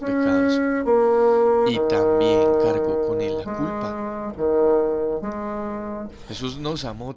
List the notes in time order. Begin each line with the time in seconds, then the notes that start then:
0.00 C#4
0.85 A#3
1.73 D#3
3.45 G#3
4.36 D#3
5.21 G#3